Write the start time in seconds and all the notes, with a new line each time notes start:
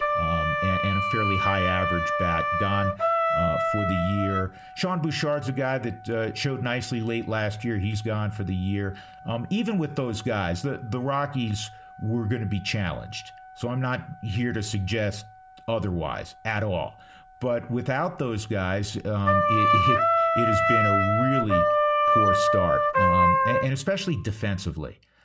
0.00 D5
2.99 E5
4.46 F#5
19.25 D5
19.98 E5
21.49 D5
22.94 C5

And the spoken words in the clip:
um, and, and, a fairly high average bat. Gone uh, for the year. Sean Bouchard's a guy that uh, showed nicely late last year. He's gone for the year. Um, even with those guys, the, the Rockies were going to be challenged. So I'm not here to suggest otherwise at all. But without those guys, um, it, it, it has been a really poor start, um, and, and especially defensively.